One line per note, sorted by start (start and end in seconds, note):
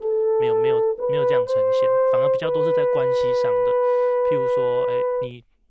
0.00 0.97 A4
0.98 1.46 B4
1.46 2.41 C5
2.41 5.31 B4